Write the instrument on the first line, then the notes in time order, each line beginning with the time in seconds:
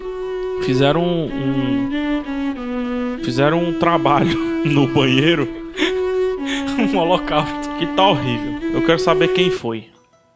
viola
0.00 F#4
1.29 C#4
1.91 D4
2.25 C#4
2.56 B3
3.18 E4
5.74 F#4
6.37 C#4
7.03 D4
8.61 E4
8.93 F#4